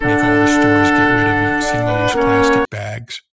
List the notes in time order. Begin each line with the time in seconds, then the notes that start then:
0.00 D3 D4 A4 F#5
1.60 D4
1.87 B4
2.12 A#3 C#4 C#5